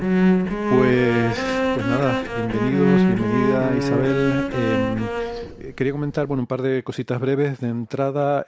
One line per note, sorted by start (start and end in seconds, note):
0.00 0.45 F#3
0.49 0.93 G#3
0.93 1.36 A#3
1.36 1.79 C4
1.79 2.02 C#4
2.03 2.25 C4
2.26 2.48 A#3
2.52 2.71 G#3
2.71 3.17 F#3
3.17 3.60 G#3
3.60 4.05 C#3
4.05 4.51 C#4
4.51 4.96 C4
4.97 5.42 A#3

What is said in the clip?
Pues, pues nada, bienvenidos, bienvenida Isabel. Em, eh, quería comentar, bueno, un par de cositas breves de entrada.